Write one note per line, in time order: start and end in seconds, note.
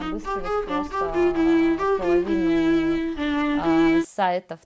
0.00 0.21 D#4
0.25 0.44 G4
0.44 0.67 G#4
0.68 0.90 D4
0.90 1.13 G4
1.13 1.34 F4
1.34 1.78 E4
1.78 2.01 G4
2.03 2.25 F4
2.27 3.16 E4
3.16 3.62 D4
3.64 4.05 E4